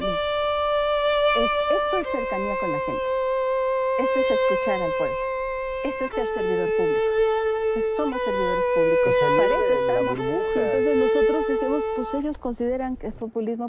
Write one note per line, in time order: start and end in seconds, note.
0.00 2.03 D5
2.03 6.10 C5
6.11 8.12 A4
8.12 10.15 B4
10.17 12.21 A4